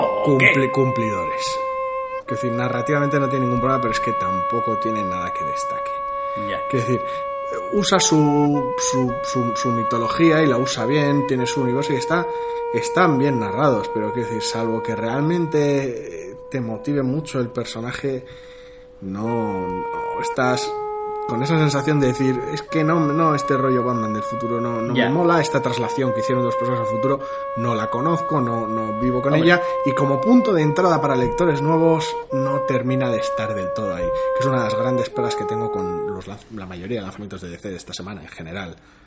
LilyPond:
\new Staff \with { instrumentName = "saxophone" } { \time 4/4 \tempo 4 = 53 c''2 cis''2~ | cis''2. a'8 b'8 | cis''4. b'8 ais'2~ | ais'2 b'2~ |
b'4 ais'4 gis'2 | cis''2 ais'4 c''4 | cis''2 c''4 ais'4~ | ais'8 c''8 cis''4 c''4 gis'4 | }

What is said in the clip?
¿o qué?". cumpli- cumplidores. Quiero decir, narrativamente no tiene ningún problema, pero es que tampoco tiene nada que destaque. Ya. Quiero decir, usa su, su, su, su mitología y la usa bien, tiene su universo y está, están bien narrados, pero quiero decir, salvo que realmente te motive mucho el personaje, no, no estás con esa sensación de decir, es que no, no este rollo Batman del futuro no, no me mola, esta traslación que hicieron de los personajes al futuro no la conozco, no, no vivo con Hombre. ella, y como punto de entrada para lectores nuevos no termina de estar del todo ahí, que es una de las grandes pegas que tengo con los, la mayoría de lanzamientos de DC de esta semana en general.